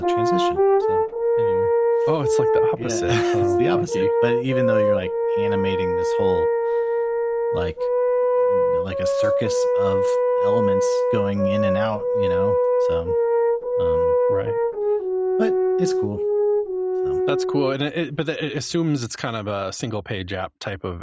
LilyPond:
\new Staff \with { instrumentName = "horn" } { \time 4/4 \tempo 4 = 108 f'4 g'8 a'8 ais'2 | a'4 f'2 ais'4 | c''4 ais'2.~ | ais'2 b'2 |
cis''4 b'2.~ | b'8 cis''4 b'2 ais'8~ | ais'8 b'4. ais'8 gis'8 fis'4~ | fis'4 gis'4 fis'2 | }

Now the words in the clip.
a transition. So anyway, Oh, it's like the opposite. yeah, Oh, it's the opposite. funky. But even though you're like animating this whole, like, like a circus of elements going in and out, you know, so, um, Right. but it's cool. So That's cool. And it, it, but it assumes it's kind of a single page app type of